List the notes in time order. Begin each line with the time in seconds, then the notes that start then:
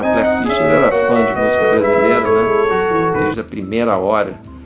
0.00 C4 D#4 D#5 G#5
0.23 F#5
0.44 C#4 G#4 C#5 E5
0.70 B3
0.90 A#3 F#4 F#5
1.15 E5
1.35 B3 B4 D#5
1.58 A3
1.78 G#3 E4 E5
2.24 A3 A4 C#5
2.44 G#3
2.69 F#3 F#4
2.90 E3
3.13 D#3 B4